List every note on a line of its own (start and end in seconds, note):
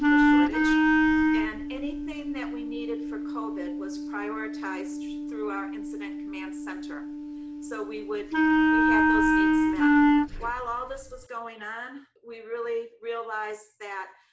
0.00 0.49 D4
0.50 1.47 D#4
1.47 8.30 D4
8.31 9.76 D#4
9.76 10.25 D4